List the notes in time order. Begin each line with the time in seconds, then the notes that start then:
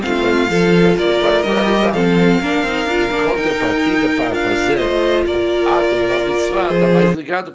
0.00 A3 C4 F4 F5
0.49 F3 F4 A4
0.97 A#3 A#4 D5
1.20 A3
1.42 G3 G4 D#5
1.92 F3 C4 A4 F5
2.40 A#3 D4 A#4
2.63 C4 D#4
2.85 D4 F4
3.10 A#3 D4
3.35 D#4 G5
4.29 D4 F4 F5
4.76 A3 C5 D#5
5.26 A#3 A#4 D5
6.67 F3 G#4 C5